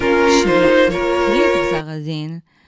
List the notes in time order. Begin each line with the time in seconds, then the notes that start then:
0.00 A#3 C#4 F4 A#4
0.45 D#4 C5
0.89 F4 A#4 C#5